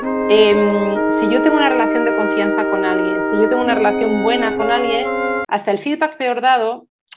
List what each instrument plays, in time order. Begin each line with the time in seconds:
0.00 tuba C4, trombone D#4, horn G#4, trumpet C5
0.50 tuba C#4
0.93 tuba D#4, trumpet A#4
1.85 horn G4
3.63 tuba C4, horn G#4, trumpet F#5
4.56 tuba C#4, trombone C#4, trumpet F5
5.01 trombone C4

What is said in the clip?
Em, si yo tengo una relación de confianza con alguien, si yo tengo una relación buena con alguien, hasta el feedback peor dado